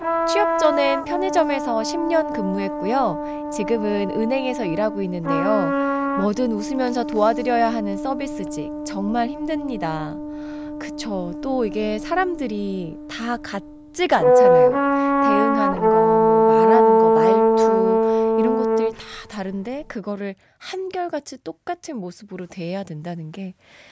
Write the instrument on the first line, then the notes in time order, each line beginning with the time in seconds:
trombone
0.00 E4
1.03 D4
5.23 C#4
6.28 D4
14.19 B3
14.71 C#4
15.77 A3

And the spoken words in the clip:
취업 전엔 편의점에서 10년 근무했고요. 지금은 은행에서 일하고 있는데요. 뭐든 웃으면서 도와드려야 하는 서비스직. 정말 힘듭니다. 그쵸. 또 이게 사람들이 다 같 지가 않잖아요. 대응하는 거, 뭐 말하는 거, 말투, 이런 것들이 다 다른데, 그거를 한결같이 똑같은 모습으로 대해야 된다는 게